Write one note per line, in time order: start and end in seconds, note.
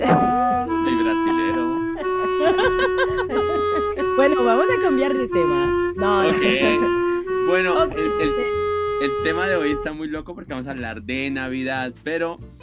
0.00 0.65 B3
0.65 1.97 E4
1.99 3.28 F#4
3.28 3.94 G#4
3.96 5.27 F#4
5.28 5.94 F4
5.94 6.57 F#4
6.57 7.23 F4
7.23 7.89 F#4
7.92 9.88 G#4